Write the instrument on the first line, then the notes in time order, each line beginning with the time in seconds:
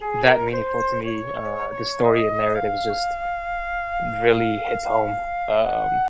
flute
0.00 G#4
0.24 A#4
0.52 C5
1.03 C#5
2.03 D#5
2.54 F5
5.62 F#5